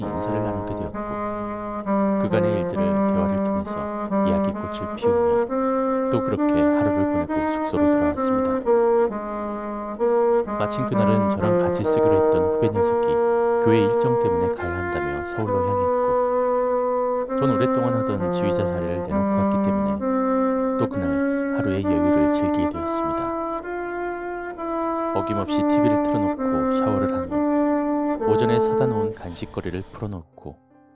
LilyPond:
\new Staff \with { instrumentName = "bassoon" } { \time 4/4 \tempo 4 = 66 gis,4 gis4 g8 f8 g4 | gis8 g8 gis8 ais8 c'4 d'4 | dis'8 d'8 c'8 ais8 gis4 ais8 gis8 | g8 f8 dis4 ais2 |
f'4 b2 c'4 | f4 g4 c'4 cis'4 | d'4 e'4 f'4 e'4 | d'4 c'4 d'4 a4 | }